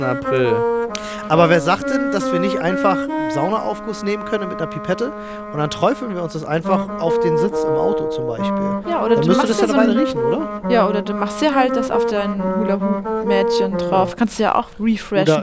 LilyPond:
\new Staff \with { instrumentName = "bassoon" } { \time 4/4 \tempo 4 = 136 cis'8 c'8 ais4 gis4 cis4 | cis'4 c'4 cis'4 dis'4 | gis1~ | gis2. g8 gis8 |
ais4 dis2 g4 | gis8 ais8 c'8 gis8 cis'8 c'8 ais8 gis8 | fis4 gis4 cis'8 c'8 ais8 gis8 | fis4 g8 a8 ais4 f4 | }